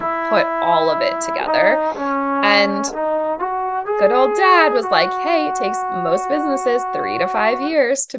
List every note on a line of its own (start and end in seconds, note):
0.00 1.43 E4
1.46 1.94 D#4
1.95 2.92 C#4
2.92 3.39 D#4
3.39 3.85 F#4
3.85 4.82 G#4
4.82 7.72 F#4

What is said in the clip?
put all of it together and good old dad was like, hey, it takes most businesses three to five years to